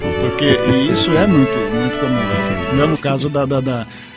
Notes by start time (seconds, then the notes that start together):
0.00 D4 F#4 A4 D5
0.21 C#4
0.44 B3 B4
0.83 C#4 E4 A4 E5
1.05 B4
1.27 A3 A4 C#5
1.69 D4 D5 F#5
1.91 E5
2.11 G3 B4
2.54 A3 A4 C#5
2.77 G4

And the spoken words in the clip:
Uhum. Porque, e isso é muito, muito comum. É o mesmo caso da, da, da